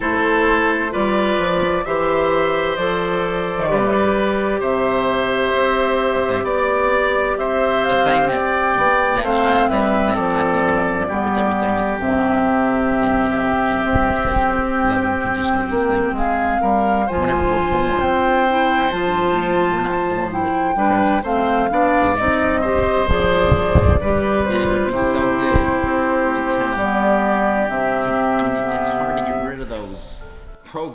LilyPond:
<<
  \new Staff \with { instrumentName = "flute" } { \time 4/4 \tempo 4 = 65 c''4 d''4 e''4 d''4~ | d''4 e''2 d''4 | e''8 f''8 g''4 f''8 e''8 d''4~ | d''4 e''2~ e''8 g''8~ |
g''4. f''4 gis''4 g''8~ | g''8 a''4. g''4 f''4 | dis''4 d''4. c''4.~ | c''4 d''4 e''2 | }
  \new Staff \with { instrumentName = "oboe" } { \time 4/4 a'4 b'4 c''2 | b'4 c''2 d''4 | c''4 d''4 c''8 b'8 a'4 | g'1~ |
g'4. gis'8 ais'8 c''4.~ | c''2~ c''8 b'8 c''8 d''8~ | d''8 c''4. b'4 g'4~ | g'1 | }
  \new Staff \with { instrumentName = "clarinet" } { \time 4/4 e'4 f'4 g'4 a'4 | g'1~ | g'2 c'2 | b4 c'2.~ |
c'2~ c'8 f'4. | e'8 f'4. e'8 d'8 c'8 d'8 | dis'8 g'8 gis'4 g'8 f'8 e'4~ | e'4 b4 c'4 b4 | }
  \new Staff \with { instrumentName = "bassoon" } { \time 4/4 a4 g8 f8 e4 f4 | g4 c4 c'4 b4 | c'4. b8 a8 g8 f4 | g4 c2 c'4~ |
c'4 ais8 gis8 g8 f4 c'8~ | c'8 f2 g8 a8 b8 | c'4 f4 g4 c4 | c'4 g4 c2 | }
>>